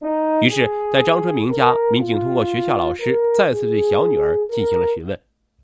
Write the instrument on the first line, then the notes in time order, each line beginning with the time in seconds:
horn
0.01 D#4
0.48 G#4
1.50 A#4
1.98 F4
2.99 A#4
3.49 G#4
4.49 A#4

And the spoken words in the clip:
于是，在张春明家，民警通过学校老师再次对小女儿进行了询问，